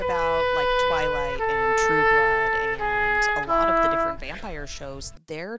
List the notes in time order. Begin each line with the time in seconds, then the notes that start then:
0.00 B4
1.38 A4
2.78 G#4
3.47 E4